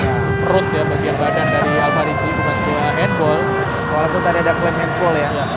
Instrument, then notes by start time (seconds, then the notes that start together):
trumpet
0.00 G4
1.23 D#5
1.64 D5
2.02 C5
2.81 B4
3.25 G4
3.65 A#4